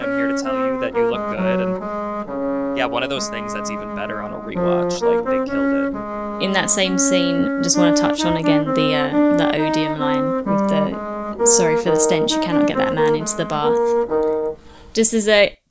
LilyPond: \new Staff \with { instrumentName = "bassoon" } { \time 4/4 \tempo 4 = 132 cis'4 c'4 ais8 gis8 fis4 | gis4 cis2 gis4~ | gis2 f4 ais8 c'8 | cis'4 gis2 cis'4~ |
cis'4 d'4 dis'8 d'8 c'4 | d'4 dis'4 c'4 g4 | gis4 ais4 dis4 dis'8 d'8 | c'8 ais8 gis4 ais4 dis4 | }